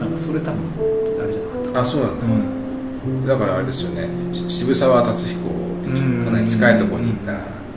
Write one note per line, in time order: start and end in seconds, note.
0.00 0.76 E3
0.77 1.51 A3
1.51 2.26 B3
2.26 3.02 C4
3.03 3.77 C3
3.77 7.19 F3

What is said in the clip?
なんかそれ多分あれじゃなかったあそうなんだ、うん。だからあれですよね。し渋沢達彦とうん。かなり近いところにいた、うんま